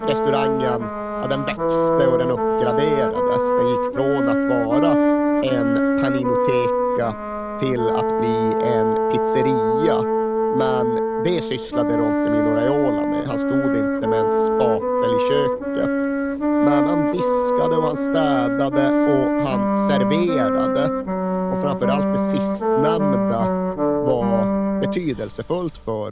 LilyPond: \new Staff \with { instrumentName = "bassoon" } { \time 4/4 \tempo 4 = 77 a4 gis4 e4 a4 | b4 cis'4 d'4 cis'4 | b4 gis4 a2~ | a2. d'4~ |
d'4 cis'4 a4 b4 | cis'4 d'4 b4 cis'4 | d'4 g4 c'4 fis4 | g4 a8 g8 fis8 d8 g4 | }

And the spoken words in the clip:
restaurangen, ja, den växte och den uppgraderades. Den gick från att vara en paninoteka till att bli en pizzeria. Men det sysslade Ronte Mino Raiola med. Han stod inte med en spatel i köket. Men han diskade och han städade och han serverade. Och framförallt det sistnämnda var betydelsefullt för